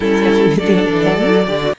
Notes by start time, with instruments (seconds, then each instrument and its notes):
0.00 cello G3, viola C#4, violin E4 A4
0.58 cello F#3, viola D4, violin A4 D5
0.90 cello E3
1.16 cello F#3, viola A4
1.47 cello D3, viola G4, violin D5
1.62 viola F#4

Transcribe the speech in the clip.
skaffa mitt eget hem.